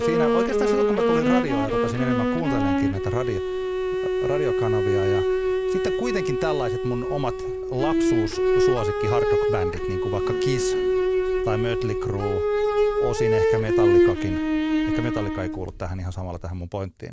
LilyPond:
\new Staff \with { instrumentName = "viola" } { \time 4/4 \tempo 4 = 123 ais4 gis4 ais8 b8 cis'8 ais8 | b4 cis'4 fis'2~ | fis'1~ | fis'1 |
e'4 fis'4 gis'2 | fis'1~ | fis'4 gis'2 a'4 | f'4 dis'2. | }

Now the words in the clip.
Siinä oikeastaan silloin, kun mä tulin radioon ja rupesin enemmän kuuntelenkin näitä radio, radiokanavia ja sitten kuitenkin tällaiset mun omat lapsuussuosikki hard rock bändit, niin kuin vaikka Kiss tai Mötley Crue, osin ehkä Metallikakin– Ehkä Metallica ei kuulu tähän ihan samalla tähän mun pointtiin.